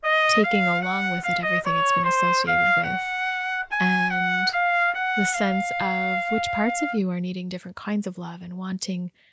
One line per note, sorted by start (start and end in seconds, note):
0.02 0.43 D#5
0.43 0.82 F5
0.82 1.23 F#5
1.23 1.42 F5
1.42 1.63 D#5
1.64 2.04 C#5
2.04 2.45 C5
2.46 2.83 F5
2.83 3.65 F#5
3.70 4.10 G#5
4.10 4.51 F#5
4.52 4.94 F5
4.94 5.34 F#5
5.34 6.98 F5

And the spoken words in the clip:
taking along with it everything it's been associated with and the sense of which parts of you are needing different kinds of love and wanting